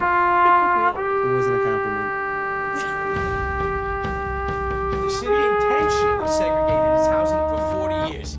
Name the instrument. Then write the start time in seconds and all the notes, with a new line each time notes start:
trombone
0.00 F4
0.95 G4
5.25 G#4
6.19 D#4